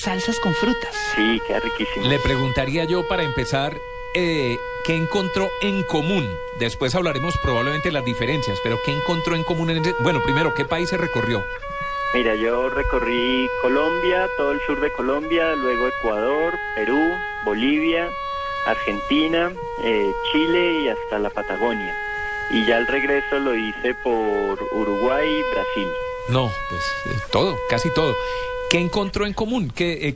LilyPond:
\new Staff \with { instrumentName = "oboe" } { \time 4/4 \tempo 4 = 66 ais'4 gis'8 ais'8 b'4 ais'4 | b'2.~ b'8. cis''16~ | cis''8. b'2 ais'4 b'16~ | b'8. cis''4 b'2~ b'16~ |
b'8. cis''4 gis'4.~ gis'16 cis''8~ | cis''4. ais'2 gis'8~ | gis'2~ gis'8 a'8 b'4~ | b'4 cis''4 b'2 | }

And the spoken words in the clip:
salsas con frutas. Sí, queda riquísimo. Le preguntaría yo para empezar, eh, ¿qué encontró en común? Después hablaremos probablemente de las diferencias, pero ¿qué encontró en común? En ese- Bueno, primero, ¿qué país se recorrió? Mira, yo recorrí Colombia, todo el sur de Colombia, luego Ecuador, Perú, Bolivia, Argentina, eh, Chile y hasta la Patagonia. Y ya el regreso lo hice por Uruguay y Brasil. No, pues eh, todo, casi todo. ¿Qué encontró en común? ¿Qué, eh,